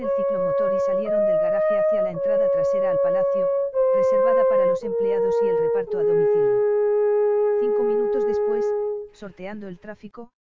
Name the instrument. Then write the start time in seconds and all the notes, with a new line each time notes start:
horn
0.00 C#5
1.05 D#5
2.13 C#5
3.73 C5
4.82 A#4
5.87 G#4